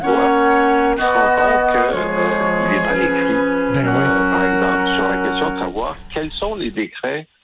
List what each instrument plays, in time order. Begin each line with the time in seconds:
0.00 bassoon A#3, clarinet C#4, oboe C#5, flute F#5
0.96 clarinet B3, bassoon B3, oboe F#4, flute D#5
1.90 bassoon F3, clarinet G#3, oboe G#4, flute C#5
2.86 clarinet C#4, flute B4
3.81 bassoon F#3, oboe F#4, flute A#4